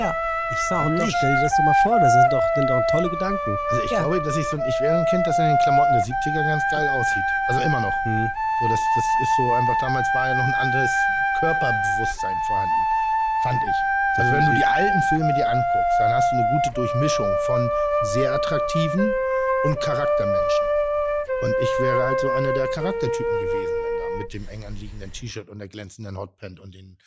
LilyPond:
\new Staff \with { instrumentName = "flute" } { \time 4/4 \tempo 4 = 79 e''4. f''8 g''8 f''8 e''4 | d''2 e''4 f''4 | g''2. a''4~ | a''4 g''2. |
a''2 g''2 | f''2 d''2~ | d''4 c''4 d''2 | c''2 ais'2 | }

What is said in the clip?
Ja. ich sag Warum doch, nicht? stell dir das doch mal vor. Das sind doch, sind doch tolle Gedanken. Also ich Ja. glaube, dass ich so ein, ich wäre ein Kind, das in den Klamotten der 70er ganz geil aussieht. Also immer noch. Hm. So, das, das ist so einfach, damals war ja noch ein anderes Körperbewusstsein vorhanden, fand ich. Also wenn du die alten Filme dir anguckst, dann hast du eine gute Durchmischung von sehr attraktiven und Charaktermenschen. Und ich wäre halt so einer der Charaktertypen gewesen, denn da mit dem eng anliegenden T-Shirt und der glänzenden Hotpant und den.